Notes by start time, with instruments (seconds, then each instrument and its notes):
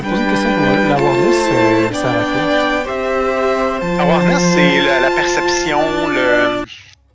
0.00 cello G3, viola D4, violin B4 G5
0.96 cello A3, viola F4, violin C5 A5
1.44 viola E4
1.88 cello B3, viola D4, violin D5 G5
2.83 cello C4, viola G4, violin C5 E5
3.80 cello F3, viola F4, violin A5
4.75 cello F4
5.73 cello D4, violin D5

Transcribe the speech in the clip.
te poser une question à ce moment-là. La awareness euh, sert à quoi? Awareness, c'est la, la perception, le.